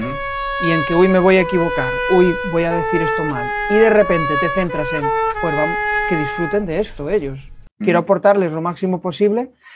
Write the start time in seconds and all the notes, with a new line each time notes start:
0.00 C#5
1.36 B4
2.69 A4
3.33 G#4
3.99 C#5
4.68 B4
5.01 A4
5.34 G#4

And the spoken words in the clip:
y en que hoy me voy a equivocar, hoy voy a decir esto mal, y de repente te centras en, joder, que disfruten de esto ellos. Quiero aportarles lo máximo posible